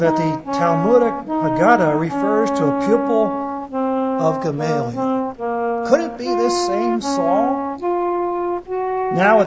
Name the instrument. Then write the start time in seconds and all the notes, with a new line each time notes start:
saxophone
0.00 D#4
0.42 C#4
1.24 D#4
2.05 C#4
3.68 C4
4.54 A#3
4.92 C4
5.35 A#3
6.21 F4
6.98 C#4
7.77 F4
8.65 F#4